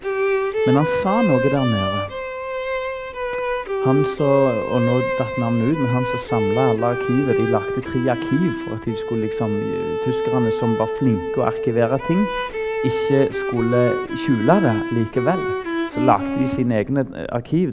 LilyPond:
\new Staff \with { instrumentName = "violin" } { \time 4/4 \tempo 4 = 115 g'4 a'8 b'8 c''4 d''4 | c''2 b'4 g'4 | c''2. b'4 | a'4 g'2 e'4~ |
e'4 a'2.~ | a'2. b'4 | a'4. g'8 fis'4 e'4~ | e'4 fis'4 e'8 d'8 cis'4 | }